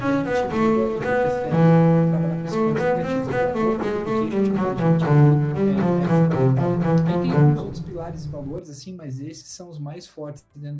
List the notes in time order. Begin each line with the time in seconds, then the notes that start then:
0.00 C#4
0.25 B3
0.51 A3
1.04 B3
1.52 E3
2.51 A3
2.78 B3
3.02 C4
3.31 B3
3.54 A3
3.82 G#3
4.05 A3
4.30 G3
4.56 F#3
4.79 E3
5.05 D3
5.54 G3
5.80 F3
6.08 E3
6.33 C3
6.57 F3
6.83 E3
7.06 F3
7.32 D3